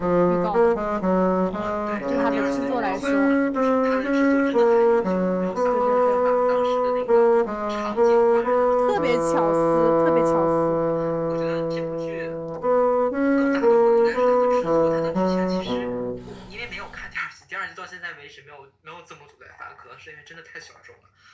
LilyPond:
\new Staff \with { instrumentName = "bassoon" } { \time 4/4 \tempo 4 = 119 f4 ais8 gis8 fis4 gis4 | cis2 cis'4 c'4 | cis'4 ais4 fis4 b4~ | b2 ais8. gis4 ais16~ |
ais8. b4 e2~ e16~ | e1~ | e4 b4 cis'4 ais4 | b4 e4 fis4 b,4 | }